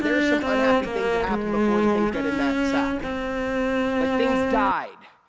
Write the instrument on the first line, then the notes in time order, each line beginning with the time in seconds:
cello
0.00 D4
0.41 C4
0.83 A#3
1.28 G#3
2.13 C#4
3.02 C4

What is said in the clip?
there are some unhappy things that happen before the things get in that sack. Like things died.